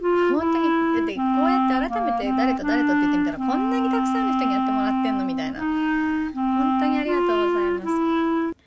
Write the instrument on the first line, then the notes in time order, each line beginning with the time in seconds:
clarinet
0.00 F4
0.36 E4
1.14 C4
1.87 A#3
2.22 C4
2.60 D4
3.36 C4
5.56 D#4
6.33 C4
7.05 F4
7.82 E4